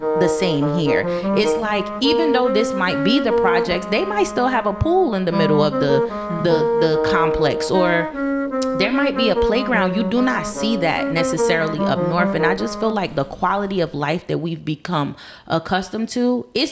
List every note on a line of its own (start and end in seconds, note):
0.00 0.60 D#3
0.60 0.80 D3
0.84 1.02 D#3
1.02 1.22 F3
1.22 1.42 G3
1.42 1.62 D#3
1.62 2.02 G#3
2.02 2.43 A#3
2.43 2.83 C4
2.86 3.27 C#4
3.27 3.66 A#3
3.66 5.28 G#3
5.30 5.70 G3
5.70 5.87 C4
5.87 6.07 A#3
6.08 6.48 G#3
6.48 6.88 A#3
6.90 7.71 D#3
7.72 8.12 D#4
8.12 8.49 C#4
8.49 8.90 C4
8.92 9.12 C#4
9.15 9.34 C4
9.34 9.52 A#3
9.52 9.71 G#3
9.71 10.12 F#3
10.15 10.53 G#3
10.53 10.94 C#3
10.94 11.14 C#4
11.15 11.36 C4
11.36 11.57 A#3
11.58 11.76 G#3
11.76 11.94 G3
11.94 12.14 F3
12.15 12.36 G3
12.36 12.57 D#3
12.57 12.97 G#3